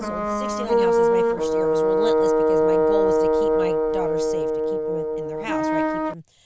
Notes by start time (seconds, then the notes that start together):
0.00 G#3
0.67 A#3
1.36 D#3
5.47 D#4